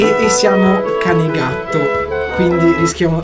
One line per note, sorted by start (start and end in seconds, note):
0.00 0.20 E3
0.00 0.60 B3
0.00 0.20 G#4
0.00 0.42 E5
0.21 0.40 F#3
0.21 0.42 A4
0.40 0.82 G#3
0.40 1.04 B4
0.40 0.83 D#5
0.60 2.28 E4
0.83 1.25 A3
0.83 1.25 C#5
1.04 1.25 A4
1.25 1.46 E3
1.25 1.46 G#4
1.25 1.66 B4
1.46 1.67 F#3
1.46 1.67 A4
1.66 2.06 G#3
1.66 2.09 B4
1.66 2.08 E5
2.06 2.27 A3
2.06 2.28 C5
2.06 2.50 F#5
2.28 2.49 B3
2.28 2.50 D#4
2.28 2.70 B4
2.49 2.91 C4
2.49 2.92 E4
2.49 2.92 E5
2.73 2.92 A4